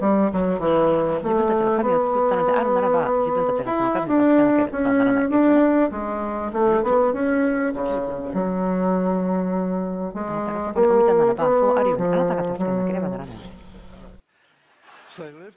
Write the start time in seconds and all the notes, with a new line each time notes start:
0.00 G3
0.32 F#3
0.59 E3
1.23 A3
1.81 B3
3.65 E4
4.07 D4
4.71 C#4
5.29 D4
5.91 G#3
6.52 A3
6.83 B3
7.13 C#4
7.74 C#3
8.33 F#3
10.13 G#3
10.74 A#3
11.37 B3
11.97 F3
12.58 F#3